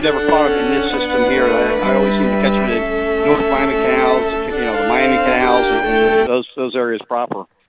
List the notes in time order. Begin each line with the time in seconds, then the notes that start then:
0.00 D4 A4 F#5
0.45 C#4
0.90 B3 B4
1.33 A3
1.82 G3 E5
2.68 A3 C#4 A4
4.50 D4 F#5
4.73 F5
4.96 C4
5.38 A#3 G4 G5
5.82 A3 A4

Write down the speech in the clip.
never caught them in this system here. I, I always seem to catch them in North Miami canals, you know, the Miami canals, and, and those those areas proper.